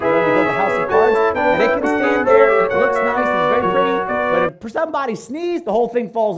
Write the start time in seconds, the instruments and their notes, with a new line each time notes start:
0.00 tuba E4, trombone G#4, horn B4, trumpet E5
0.22 tuba D#4
0.44 tuba C#4, horn C#5
0.66 tuba B3
0.88 tuba A3, trombone F#4, trumpet A5
1.14 trombone E4
1.33 tuba B3, trombone D4, horn B4, trumpet G5
1.58 tuba C#4, trombone E4
1.78 tuba D4, trombone F#4, horn A4, trumpet F#5
2.02 trombone G#4, horn B4
2.24 tuba A3, trombone A4, horn C#5, trumpet E5
2.47 trombone G4
2.69 tuba A#3, trombone F#4, trumpet F#5
2.94 trumpet E5
3.15 tuba B3, horn B4, trumpet D5
3.60 tuba F#3, horn A#4, trumpet C#5
4.07 tuba B3, horn B4, trumpet D5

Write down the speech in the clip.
You know, when you build the house of cards, that it can stand there and it looks nice and it's very pretty, but if somebody sneezes, the whole thing falls